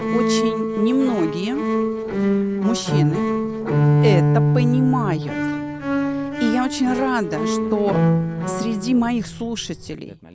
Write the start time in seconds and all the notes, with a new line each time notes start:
0.00 A3
1.04 G#3
1.57 A3
2.11 G3
2.63 F#3
2.88 D3
3.14 A3
3.69 D3
5.27 D4
5.80 C#4
6.31 D4
6.85 G#3
7.35 A3
7.90 E3
8.41 F#3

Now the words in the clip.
очень немногие мужчины это понимают. И я очень рада, что среди моих слушателей,